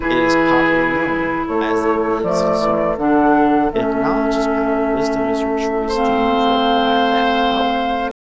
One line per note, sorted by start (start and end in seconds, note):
0.00 1.46 E3
0.00 2.22 E4
0.00 1.47 G#4
0.00 1.47 B4
1.47 2.23 A3
1.47 5.88 A4
1.47 2.21 C#5
2.22 2.59 F3
2.22 2.97 A3
2.22 2.96 D5
2.59 2.96 E3
2.97 3.71 D3
2.97 3.71 D4
2.97 3.72 F#5
3.72 8.11 A3
3.72 5.93 C#4
3.72 5.93 E5
5.88 8.11 C4
5.88 8.10 C5
5.88 8.11 F5